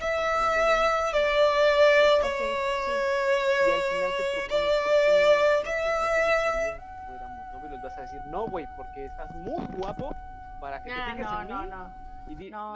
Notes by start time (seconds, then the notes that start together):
0.00 E5
1.13 D5
2.22 C#5
4.50 D5
5.65 E5
6.78 F#5